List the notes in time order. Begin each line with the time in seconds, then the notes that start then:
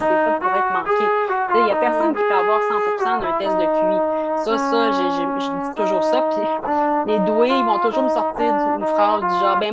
0.00 D#4
0.41 F#4
0.86 G#4
1.29 F#4
1.49 F4
1.71 D#4
2.14 G#4
2.99 F#4
3.22 E4
3.43 D#4
4.48 C#4
5.76 D#4
6.65 D4
7.06 D#4
7.48 F4
7.91 D#4
8.38 D4
8.80 D#4
9.21 F4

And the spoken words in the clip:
c'est fait pour être manqué. Il n'y a personne mm. qui peut avoir 100% d'un test de QI. Ça, ça, je, dis toujours ça. Puis les doués, ils vont toujours me sortir une phrase du genre Ben